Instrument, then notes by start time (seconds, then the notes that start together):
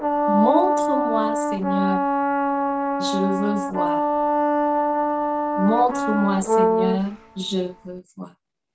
trombone
0.00 D4
1.61 C#4
3.74 D4
5.90 C#4
6.45 A3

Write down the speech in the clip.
Montre-moi, Seigneur, je veux voir. Montre-moi, Seigneur, je veux voir.